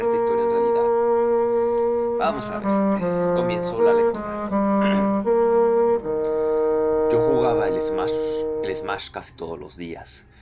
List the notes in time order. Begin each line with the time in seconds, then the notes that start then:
0.00 A#3
2.23 G#3
2.62 G3
2.99 F3
3.77 A#3
4.12 G#3
4.49 G3
5.23 A#3
6.02 D#3